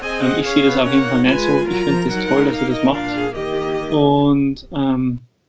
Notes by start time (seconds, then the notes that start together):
0.00 C4 G#4 D#5 G#5
0.22 F#5
0.42 C#4 C#5 F5
0.66 B3
0.81 A#3 C#4 F#5
1.05 D#4
1.22 G#3 F4 B4 G#5
1.65 F#3 A#4 A#5
1.86 F3
2.07 F#3 D#4 F#5
2.28 G#3
2.50 A#3 F5
2.70 D#5
2.91 A#2 D4 F5
3.14 G#4
3.31 D#3 A#3 G4 D#5